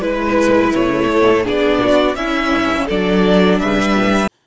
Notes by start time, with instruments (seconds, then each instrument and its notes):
0.00 cello G#3, viola E4, violin B4
0.74 cello A3, violin C#5
1.11 violin A4
1.44 cello B3, viola D4, violin G#4 D5
1.80 violin F#4
2.15 cello C#4, viola C#4, violin E4 E5
2.85 cello F#3, viola D4, violin A4 D5
3.59 cello G3, violin B4 E5